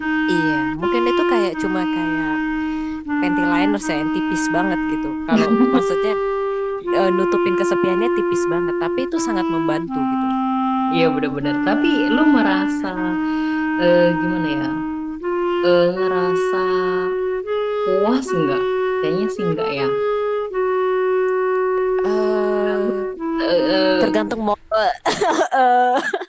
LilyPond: \new Staff \with { instrumentName = "clarinet" } { \time 4/4 \tempo 4 = 79 dis'4 f'4 dis'2 | d'4 dis'2 g'4~ | g'4 f'2. | e'4 c'2 d'4~ |
d'4 dis'2. | f'4 fis'2 gis'4 | fis'4. gis'16 a'16 gis'4 fis'4~ | fis'2~ fis'8 e'8 dis'4 | }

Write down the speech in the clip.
Iya, mungkin itu kayak cuma kayak panty liner saya yang tipis banget gitu. Kalau maksudnya eh, nutupin kesepiannya tipis banget, tapi itu sangat membantu gitu. Iya benar-benar. Tapi lu merasa eh, gimana ya? Eh, ngerasa puas nggak? Kayaknya sih nggak ya. eh Eh, eh, tergantung mau eh,